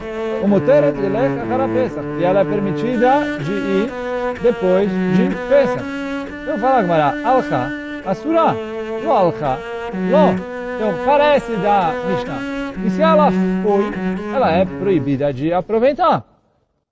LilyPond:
\new Staff \with { instrumentName = "cello" } { \time 4/4 \tempo 4 = 127 a4 d4 cis4 a,4 | d2~ d16 d'4 cis'8.~ | cis'16 b4 ais4 fis4 b8.~ | b16 cis'4 d'2~ d'8.~ |
d'4 a2. | ais4 fis4 b2 | ais4 b4 cis'4 fis4~ | fis4 gis8 fis8 gis8 fis,8 cis4 | }